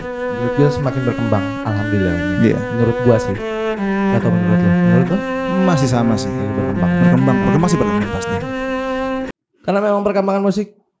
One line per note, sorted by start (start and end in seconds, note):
0.00 0.84 B3
0.84 1.67 C#4
1.67 2.50 D4
2.50 3.35 B3
3.37 3.77 A3
3.77 4.19 G3
4.22 5.07 F3
5.08 5.90 C4
5.90 6.75 C3
6.75 7.17 F3
7.18 7.59 G3
7.59 8.02 G#3
8.04 8.40 A#3
8.40 9.25 C4